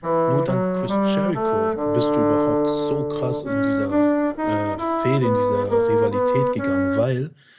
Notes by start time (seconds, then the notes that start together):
0.03 E3
0.46 F#3
0.88 G3
1.34 A3
1.75 D3
3.44 C#4
3.89 D4
4.37 D#4
4.78 E4
5.20 B3
5.69 A#3
6.10 B3
6.57 C#4